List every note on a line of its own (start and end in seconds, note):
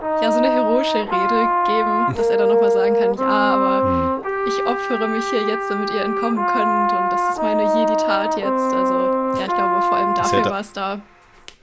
0.00 1.05 D#4
1.10 2.13 F4
2.13 3.16 A#3
3.16 4.21 C4
4.24 6.34 G4
6.35 7.36 F4
7.36 8.41 D#4
8.43 9.47 C4
9.47 10.52 F4